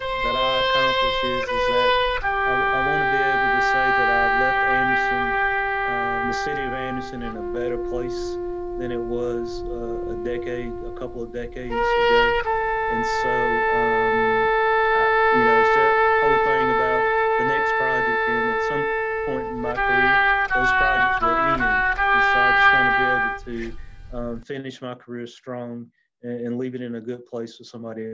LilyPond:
\new Staff \with { instrumentName = "oboe" } { \time 4/4 \tempo 4 = 82 c''2 b'4 g'4~ | g'1~ | g'2 f'2~ | f'1 |
ais'4 a'2.~ | a'1~ | a'2. g'4 | fis'4 e'8 fis'8 g'2 | }